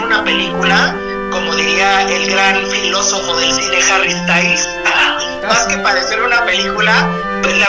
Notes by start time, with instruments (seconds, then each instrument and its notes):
0.00 cello A3 C4, clarinet E4, oboe C5
0.24 cello G3
0.44 cello F3, clarinet A4, oboe D5
0.89 cello G3 B3, clarinet G4
3.16 cello C3 C4, oboe E5
3.62 cello C4 G4, clarinet C5
4.05 cello F3 F4, oboe A5
4.53 cello F4
4.76 cello E4
4.97 cello D4, clarinet D5
5.21 cello C4
5.41 cello B3 G4, oboe G5
5.64 cello G3, oboe F5
5.84 cello C4, clarinet C5, oboe E5
6.09 cello B3
6.32 cello A3 F4, oboe F5
6.53 cello G3 G4, oboe E5
6.77 cello F3 A4, oboe D5
7.21 cello G3 G4, clarinet B4
7.48 cello F4